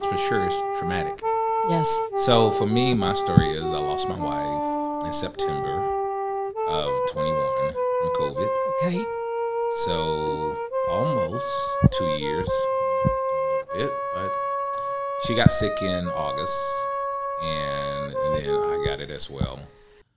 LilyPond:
\new Staff \with { instrumentName = "saxophone" } { \time 4/4 \tempo 4 = 101 g'2 a'4. g'8~ | g'8 fis'8 g'4 fis'4 d'4~ | d'4 g'2 a'8 b'8 | c''4 b'4 c''4 ais'4~ |
ais'2 c''4 cis''4 | c''8 ais'8 c''2 cis''4~ | cis''2 dis''4 cis''4~ | cis''2~ cis''8 c''8 gis'4 | }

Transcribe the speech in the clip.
for sure it's traumatic. Yes. So for me, my story is I lost my wife in September of 21 from COVID. Okay. So almost two years in a little bit, but she got sick in August and then I got it as well